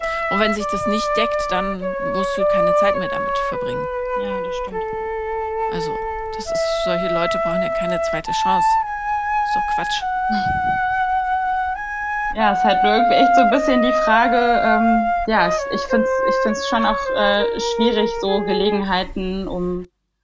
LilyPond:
\new Staff \with { instrumentName = "flute" } { \time 4/4 \tempo 4 = 102 e''4 d''2 cis''4 | d''4 cis''4 b'2 | a'2. e''4~ | e''2 a''4 gis''4~ |
gis''4 fis''2. | gis''4 fis''4 f''4 dis''4 | f''2 dis''8 cis''8 c''4 | cis''4 c''8 ais'4. gis'4 | }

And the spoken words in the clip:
Und wenn sich das nicht deckt, dann musst du keine Zeit mehr damit verbringen. Ja, das stimmt. Also, das ist, solche Leute brauchen ja keine zweite Chance. ist doch Quatsch. Ja, es ist halt irgendwie echt so ein bisschen die Frage, ähm, ja, ich, ich finde es ich find's schon auch äh, schwierig, so Gelegenheiten, um